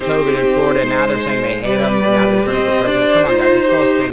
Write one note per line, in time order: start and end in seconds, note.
0.00 0.81 C4
0.00 1.64 D#4
0.00 0.82 G4
0.00 1.62 C5
0.81 1.63 G#3
0.81 1.64 C5
1.63 2.45 G3
1.63 3.26 G4
1.63 2.47 B4
1.63 2.46 D5
2.45 2.85 C4
2.45 4.10 C5
2.52 2.87 D#5
2.85 3.26 D4
2.85 3.26 D5
3.26 4.10 D#4
3.26 3.66 F4
3.26 4.08 C5
3.66 4.08 G4